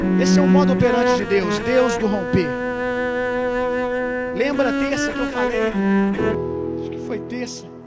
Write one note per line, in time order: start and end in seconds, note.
0.01 0.80 F#3
0.80 1.20 B3
1.22 1.42 A#3
1.42 1.60 G#3
1.60 2.00 A#3
2.01 4.52 B3
4.55 4.92 C#4
4.92 5.13 D4
5.13 5.32 C#4
5.32 5.52 B3
5.52 5.72 A3
5.73 6.13 G3
6.17 6.35 A3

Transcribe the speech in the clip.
esse é o modo operante de Deus, Deus do romper. Lembra terça que eu falei? Acho que foi terça.